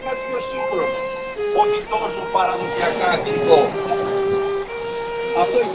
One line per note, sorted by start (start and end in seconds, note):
0.00 1.36 C5
1.36 1.83 G#4
1.85 3.24 A#4
3.24 3.71 G#4
3.72 4.65 G4
4.66 5.59 A#4